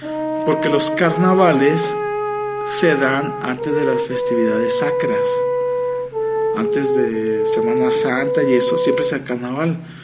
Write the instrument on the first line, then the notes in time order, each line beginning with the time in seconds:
horn
0.02 D#4
1.02 G#4
3.58 A#4
4.09 B4
6.12 A4
6.58 G#4
7.12 A4
8.14 B4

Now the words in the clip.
porque los carnavales se dan antes de las festividades sacras. Antes de Semana Santa y eso, siempre es el carnaval.